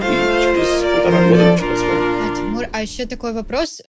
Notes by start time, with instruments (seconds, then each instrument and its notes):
0.00 cello A3, viola F4, violin C5 F5
0.55 cello A#3, violin D#5
0.82 violin A#4 D5
1.06 cello F3, violin C5
1.32 violin A4 D5
1.58 cello A#2, viola D4, violin F4 A#4